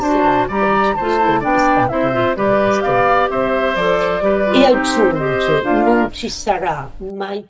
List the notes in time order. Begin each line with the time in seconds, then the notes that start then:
0.00 D4 F#4 C5 A5
0.48 G3 G4 D5 A#5
0.95 A3 F4 C5 A5
1.19 E4
1.40 B3 D4 D5 G5
1.88 C4 E4 C5 E5
2.12 F4
2.35 G3 G4 B4 D5
2.81 B3 D5 F5
3.29 C4 C5 E5
3.75 F3 A4 D5
4.21 G3 G4 B4
4.46 F4
4.68 C4 D#4 G4 C5
5.14 G4 C5 D#5
5.62 D4 F4 F5
5.85 A#4